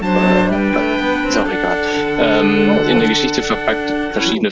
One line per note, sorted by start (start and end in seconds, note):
0.00 0.48 F#3
0.00 4.11 D4
0.00 0.51 C5
0.00 0.49 A5
0.48 0.72 G3
0.48 1.44 B4
0.48 1.48 G5
0.75 0.99 A3
0.99 1.23 B3
1.23 1.46 C4
1.44 1.94 D4
1.44 4.34 A4
1.44 4.35 F#5
1.96 3.39 D3
3.39 4.11 D4
4.12 4.35 C#4
4.12 4.35 E4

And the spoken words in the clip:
Äh, ja. Ist auch egal. Ähm, oh, in der Geschichte verpackt verschiedene oh.